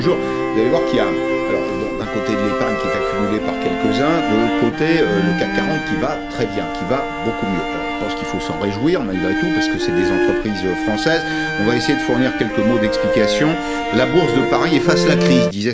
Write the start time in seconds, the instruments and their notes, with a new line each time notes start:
0.00 cello C3, viola E4, violin G4 C5
2.03 cello C4, viola G4, violin C5 E5
2.71 cello A#3
3.37 cello A3, viola C4, violin F5
4.03 cello A#3, viola D4, violin A#4
4.70 cello D#3, viola D#4, violin G5
5.04 cello F3
5.42 cello G3
5.76 cello D#3
6.07 cello A#3, viola D4, violin F5
9.12 cello D#4, viola D#4, violin G5
9.76 cello D4, viola F4, violin G#5
10.44 cello D#4, viola D#4, violin G5
11.13 cello D#3
11.79 cello D#4
12.15 cello D4
12.48 cello C4, violin C5
12.83 cello A#3
13.14 cello G#3, violin F5
13.48 cello A#3, viola D4, violin A#4
13.85 viola D#4
14.14 cello D3, viola F4
14.51 cello D#3
14.84 cello F3, violin A4 C5
15.17 violin D5